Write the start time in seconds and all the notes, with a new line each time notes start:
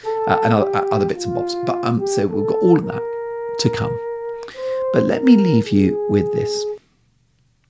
0.03 A4
0.57 G4
1.14 F4
1.97 G4
2.29 A4
2.82 A#4
4.54 C5
5.11 A#4
5.63 G#4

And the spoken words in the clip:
Uh, and other bits and bobs. But um, so we've got all of that to come. But let me leave you with this